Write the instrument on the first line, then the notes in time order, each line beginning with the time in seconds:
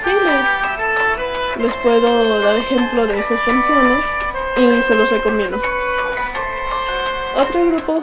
oboe
0.03 G4
0.78 A4
1.17 B4
1.59 C5
3.17 D5
4.33 C5
5.50 B4
6.34 C5